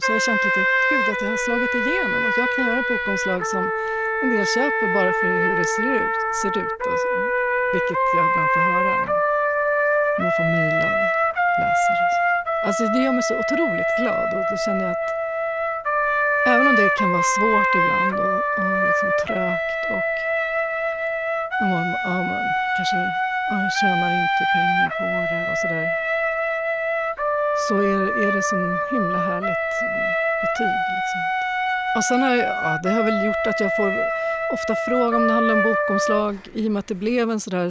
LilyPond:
\new Staff \with { instrumentName = "trumpet" } { \time 4/4 \tempo 4 = 53 c''4 b'2 a'4~ | a'2 b'4 c''4 | d''4 e''4 f''4 e''4~ | e''2 d''4 c''4 |
d''4 e''2 fis''4~ | fis''4 g''4 e''2 | d''2 e''4 fis''4~ | fis''4 e''2 d''4 | }